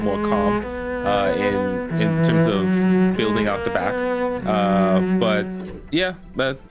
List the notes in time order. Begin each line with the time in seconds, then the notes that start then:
0.00 G#3
0.62 B3
1.90 E3
2.51 F#3
3.15 G#3
3.48 A#3
3.79 B3
4.41 F#3